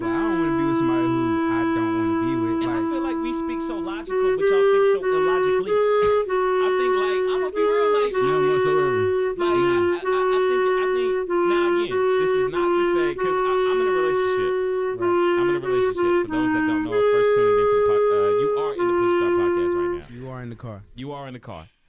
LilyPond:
\new Staff \with { instrumentName = "clarinet" } { \time 4/4 \tempo 4 = 96 e'1~ | e'2~ e'8 fis'8 g'4 | fis'4 gis'4 fis'2 | gis'4 fis'2 f'4 |
fis'2 f'4 fis'4 | f'4 fis'2. | f'4 fis'8 f'8 dis'4 gis'4~ | gis'2 f'2 | }